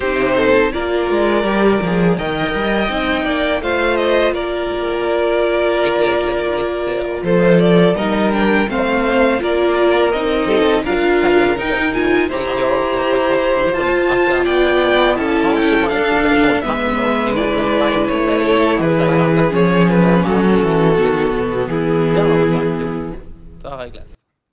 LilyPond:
<<
  \new Staff \with { instrumentName = "violin" } { \time 4/4 \tempo 4 = 83 c''4 d''2 g''4~ | g''4 f''8 dis''8 d''2~ | d''2 c''8 d''8 dis''8 g''8 | f''4 d''4 dis''4 f''4 |
g''8 gis''8 ais''2 a''4 | g''4 a''8 g''8 f''4 e''4 | d''4 cis''4 b'4 cis''8 b'8 | a'2 gis'2 | }
  \new Staff \with { instrumentName = "violin" } { \time 4/4 g'8 a'8 ais'2 dis''4~ | dis''8 d''8 c''4 ais'2~ | ais'2 a'4 ais'4 | c''4 ais'4. a'8 ais'4~ |
ais'4 c''2. | d''4 a'2 b'4~ | b'4. a'8 gis'2 | fis'2 e'2 | }
  \new Staff \with { instrumentName = "viola" } { \time 4/4 dis'4 f'4 g'8 gis'8 ais'4 | dis'4 f'2.~ | f'2. dis'8 d'8 | c'4 f'4 dis'4 f'4 |
dis'8 f'8 g'2 f'4~ | f'4 e'4 d'4 b4 | e'2. cis'4~ | cis'4 b2. | }
  \new Staff \with { instrumentName = "cello" } { \time 4/4 c'4 ais8 gis8 g8 f8 dis8 g8 | c'8 ais8 a4 ais2~ | ais2 f4 g4 | a4 ais4 c'4 d'4 |
dis'4 e'2 f'4 | b4 cis'4 d'4 gis4~ | gis4 a4 e4 f4 | fis8 e8 dis8 b,8 e2 | }
>>